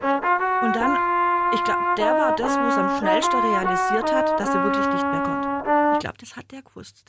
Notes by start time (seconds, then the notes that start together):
0.02 C#4
0.23 F4
0.40 F#4
0.82 F4
2.00 D#4
2.46 C#4
3.02 D#4
3.22 F4
3.64 F#4
4.02 D#4
4.43 C#4
5.64 D4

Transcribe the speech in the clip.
Und dann, ich glaube, der war das, wo es am schnellsten realisiert hat, dass er wirklich nicht mehr kommt. Ich glaube, das hat der gewusst.